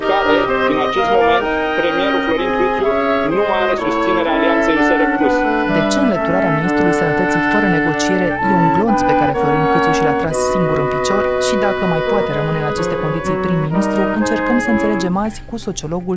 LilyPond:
<<
  \new Staff \with { instrumentName = "flute" } { \time 4/4 \tempo 4 = 127 dis''2 f''4 g''4~ | g''4 gis''4 e''4 dis''4 | cis''4 e''4 fis''2 | e''2 fis''2~ |
fis''4. g''16 a''4 g''4 fis''16~ | fis''4.~ fis''16 dis''2~ dis''16~ | dis''2. cis''4~ | cis''4 dis''4 c''4 cis''4 | }
  \new Staff \with { instrumentName = "oboe" } { \time 4/4 ais'4 c''8 dis''4 d''8 dis''4~ | dis''2 cis''4 c''4 | cis''4 a'2 b'4~ | b'4 a'2.~ |
a'2~ a'8. b'4 cis''16~ | cis''4.~ cis''16 b'2~ b'16~ | b'1~ | b'4 ais'4 gis'2 | }
  \new Staff \with { instrumentName = "clarinet" } { \time 4/4 g'2 ais'2~ | ais'4 gis'2~ gis'8 fis'8 | e'2 d'2~ | d'4 cis'4 d'2~ |
d'4.~ d'16 e'4 d'4 cis'16~ | cis'4.~ cis'16 fis'2~ fis'16~ | fis'2 gis'2 | fis'4 dis'2 e'4 | }
  \new Staff \with { instrumentName = "bassoon" } { \time 4/4 dis'8 d'8 c'4 ais4 dis'4 | cis'4 c'4 cis'4 gis4 | a4 cis'4 d'8 cis'8 b8 a8 | g4 a4 d2~ |
d8. d'4 cis'4 b4 ais16~ | ais4.~ ais16 b2~ b16~ | b4. ais8 gis4 f4 | fis4 g4 gis4 cis4 | }
>>